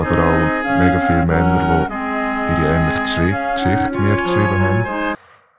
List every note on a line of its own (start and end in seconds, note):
0.00 0.64 C4
0.00 0.63 D#4
0.00 1.26 G#4
0.00 0.62 D#5
0.63 0.94 C#4
0.63 1.26 C#4
0.63 1.25 F5
0.97 1.26 C4
1.26 1.87 F#3
1.26 1.89 C#4
1.26 1.89 A#4
1.26 1.88 F#5
1.87 3.28 G#3
1.87 3.28 C4
1.87 3.92 G#4
1.87 3.29 D#5
3.28 4.21 C#4
3.28 3.59 C#4
3.28 3.57 F5
3.57 3.91 D#4
3.57 3.88 F#5
3.91 4.85 F4
3.91 4.84 C#5
3.91 5.15 G#5
4.24 4.55 F3
4.58 4.86 F#3
4.84 5.15 G#3
4.84 5.15 D#4
4.84 5.15 C5